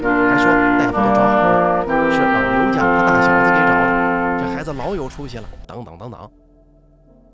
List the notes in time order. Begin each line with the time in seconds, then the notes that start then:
0.00 A#2 D4 F4 A#4
0.91 G3 A#3 D4
1.40 F3
1.85 E3 C4 G4
2.31 C3
2.77 F3 F4 A4